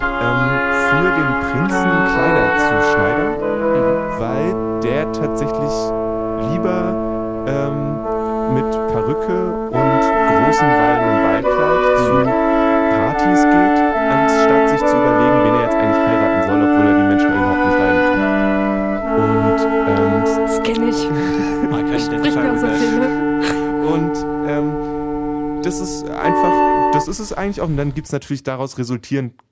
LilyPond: <<
  \new Staff \with { instrumentName = "flute" } { \time 4/4 \tempo 4 = 71 gis'2 a'2 | b'4 cis''2.~ | cis''2.~ cis''8 e''8~ | e''8 fis''8 e''8 d''4 e''4 fis''8~ |
fis''8 e''4 d''4 e''4 fis''8~ | fis''4. e''2~ e''8~ | e''8 fis''2.~ fis''8~ | fis''2. a''4 | }
  \new Staff \with { instrumentName = "oboe" } { \time 4/4 f'2 fis'2 | e'1~ | e'2.~ e'8 a'8~ | a'4. b'4 a'4.~ |
a'1~ | a'8 b'2 a'4.~ | a'1~ | a'1 | }
  \new Staff \with { instrumentName = "clarinet" } { \time 4/4 cis'2. d'4 | gis4 a2.~ | a2.~ a8 e'8 | cis'8 d'8 e'8 fis'4 e'4 d'8~ |
d'8 cis'4 d'4 e'4 d'8~ | d'2~ d'8 cis'4.~ | cis'8 d'2.~ d'8~ | d'2. fis'4 | }
  \new Staff \with { instrumentName = "bassoon" } { \time 4/4 cis2 fis8 e8 d4~ | d16 e8. a,2.~ | a,4. a2 cis'8 | a8 d'8 cis'8 b4 cis'4 d'8~ |
d'8 a4 b4 cis'4 d'8~ | d'8 b4 g4 a4.~ | a8 d2.~ d8~ | d2. d'4 | }
>>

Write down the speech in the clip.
ähm, für den Prinzen Kleider zu schneidern, weil der tatsächlich lieber ähm, mit Perücke und großen wallendem Ballkleid zu Partys geht, anstatt sich zu überlegen, wen er jetzt eigentlich heiraten soll, obwohl er die Menschen überhaupt nicht leiden kann. Und ähm, Das kenne ich. I can Sprich mir aus der. Seele. Und ähm, das ist einfach, das ist es eigentlich auch. Und dann gibt's natürlich daraus resultierend